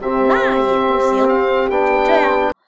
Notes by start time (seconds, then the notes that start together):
0.00 C3 C4 G4 E5
0.86 C4
1.28 F5
1.70 B3 D4 G5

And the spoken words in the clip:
那也不行。就这样，